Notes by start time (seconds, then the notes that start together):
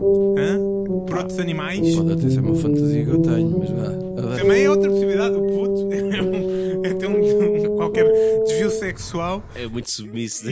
0.00 G3
0.87 F#3
1.78 E3
2.21 C3
2.44 E3
2.61 D3
3.08 E3
3.51 F#3
4.39 G3
6.18 F#3
7.04 G#3
7.93 A3